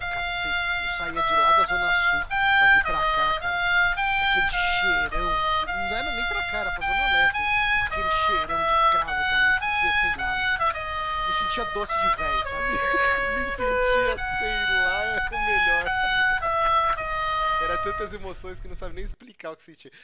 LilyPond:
\new Staff \with { instrumentName = "oboe" } { \time 4/4 \tempo 4 = 106 f''2 e''4 f''4 | g''4 dis''4 f''4 g''4 | f''4 dis''4 f''2 | g''4 gis''4 dis''4 e''4 |
fis''4 gis''4 fis''8. e''16 dis''4~ | dis''4 e''8 dis''8 cis''2 | b'4 fis''2 gis''4 | fis''4 e''4 dis''2 | }